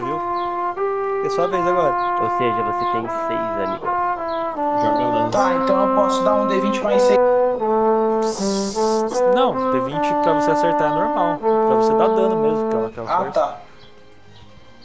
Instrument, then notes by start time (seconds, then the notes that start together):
trombone
0.00 F4
0.76 G4
1.51 F4
3.04 E4
3.85 F4
4.17 E4
4.55 D4
5.33 C4
6.86 B3
7.58 A3
8.39 G3
8.72 A3
9.12 B3
9.52 C4
9.91 D4
11.40 A3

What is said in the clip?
viu? É sua vez agora. Ou seja, você tem seis, amigão. Joga lança. Tá, então eu posso dar um D20 mais 6. Não, T20 pra você acertar é normal. Pra você dar dano mesmo, que é, o- que é o Ah, força. tá.